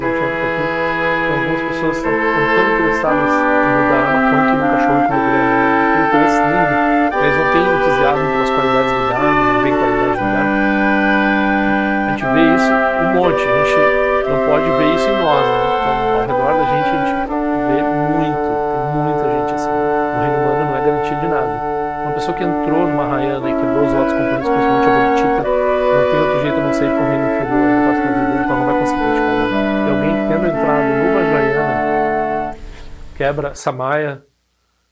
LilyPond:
<<
  \new Staff \with { instrumentName = "flute" } { \time 4/4 \tempo 4 = 59 b'2 c''4 d''4 | e''8 f''8 g''4 f''4 g''4 | a''2 g''2 | e''4 d''4 e''4 fis''4 |
g''4 fis''2.~ | fis''2. e''4 | fis''4 d''4 e''4 fis''4~ | fis''4 e''2 fis''4 | }
  \new Staff \with { instrumentName = "oboe" } { \time 4/4 gis'2 a'4 g'4~ | g'4 a'2 d''8 b'8 | e''4 d''8 a'8 b'2 | g'4 d''4 c''2 |
b'4 a'2.~ | a'2.~ a'8 b'8 | cis''4 b'4. a'4. | b'2 a'2 | }
  \new Staff \with { instrumentName = "clarinet" } { \time 4/4 e'2. d'4 | c'8 d'8 e'4 d'4 g'4~ | g'4 fis'4 d'2 | c'4 g'2 a'4 |
d'1~ | d'2. e'4 | cis'4 fis'4 e'4 d'4~ | d'2 cis'4 a4 | }
  \new Staff \with { instrumentName = "bassoon" } { \time 4/4 e2 a4 b4 | c'4 cis'4 d'4 b4 | c'4 d'4 g2 | c'4 b4 c'4 b8 a8 |
b8 cis'8 d'4 d2~ | d2 d'4 cis'4 | ais4 b4 cis'4 d'8 cis'8 | b8 a8 g4 a4 d4 | }
>>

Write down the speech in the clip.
Longchenpa está aqui. Então, algumas pessoas estão tão interessadas no Dharma quanto num cachorro em comer grama, né? Não tem interesse nenhum. Eles não têm entusiasmo pelas qualidades do Dharma, não veem qualidade no Dharma. A gente vê isso um monte, a gente não pode ver isso em nós, né? Então, ao redor da gente, a gente vê muito, tem muita gente assim, né? O reino humano não é garantia de nada. Uma pessoa que entrou numa Mahayana e quebrou os votos compromissos, principalmente a Bodhicitta, não tem outro jeito a não ser ir para um reino inferior na próxima vida, então não vai conseguir praticar o Dharma. E alguém que tendo entrado no Vajrayana quebra Samaya